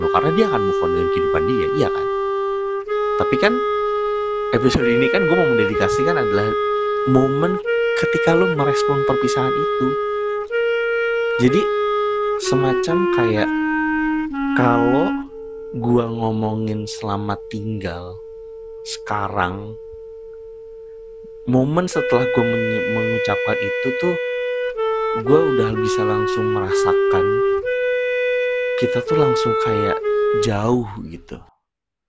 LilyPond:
\new Staff \with { instrumentName = "clarinet" } { \time 4/4 \tempo 4 = 63 g'2. gis'4~ | gis'4 ais'4 gis'2 | ais'4 gis'2 ais'4 | gis'4 fis'8 f'8 dis'4 cis'4 |
a'1~ | a'2. b'4~ | b'2 a'8 g'8 fis'4 | g'4 b'4. a'4 gis'8 | }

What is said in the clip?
lo karena dia akan move on dengan kehidupan dia iya kan? Tapi kan episode ini kan gue mau mendedikasikan adalah momen ketika lo merespon perpisahan itu. Jadi semacam kayak kalau gua ngomongin selamat tinggal sekarang momen setelah gue mengucapkan itu tuh gue udah bisa langsung merasakan kita tuh langsung kayak jauh gitu.